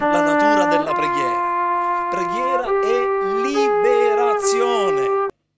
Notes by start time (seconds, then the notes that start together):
0.00 D4
0.87 F4
2.66 G4
3.53 G#4
4.41 G4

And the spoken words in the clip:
la natura della preghiera. Preghiera è liberazione,